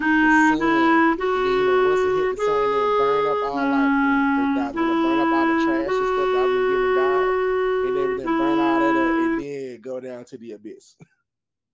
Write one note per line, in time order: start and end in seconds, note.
0.00 0.57 D#4
0.57 1.16 E4
1.17 2.35 F#4
2.36 3.52 G#4
3.52 4.70 C#4
4.73 5.84 E4
5.84 8.20 F#4
8.24 9.41 E4